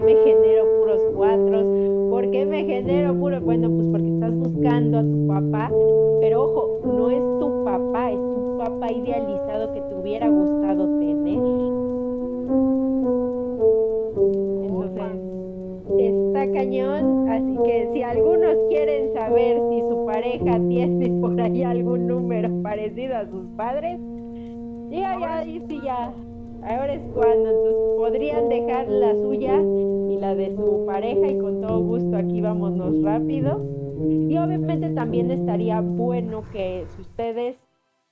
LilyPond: \new Staff \with { instrumentName = "tuba" } { \time 4/4 \tempo 4 = 53 a4 g4. f8 e4 | d4 a4 b2 | cis'4 d'4 b4 c'8 b8 | a8 g8 fis4 g4 c'8 ais8 |
a4 ais4 f2 | ais1 | a4 ais8 gis8 g4 gis8 g8 | f4 dis8 cis8 dis4 f4 | }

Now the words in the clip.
me genero puros 4? ¿Por qué me genero puros? Bueno, pues porque estás buscando a tu papá, pero ojo, no es tu papá, es un papá idealizado que te hubiera gustado tener. Entonces, está cañón, así que si algunos quieren saber si su pareja tiene por ahí algún número parecido a sus padres, ya, ya, y ya, ahora es cuando, entonces podrían dejar la suya y la de su pareja y con todo gusto aquí vámonos rápido. Y obviamente también estaría bueno que si ustedes